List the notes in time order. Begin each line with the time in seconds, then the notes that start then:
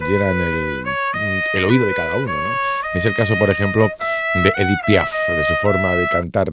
0.00 B4
0.85 C#5
1.13 D#5
1.69 B4
2.26 C#5
2.82 D#5
3.99 E5
4.53 F#5
4.82 E5
5.11 D#5
5.65 E5